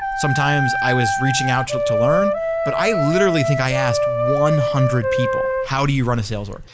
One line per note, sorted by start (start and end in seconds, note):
0.00 1.67 G5
1.68 2.34 D5
2.34 3.67 E5
3.69 5.02 D5
5.02 5.68 C5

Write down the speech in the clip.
sometimes I was reaching out to, to learn. But I literally think I asked 100 people, how do you run a sales org?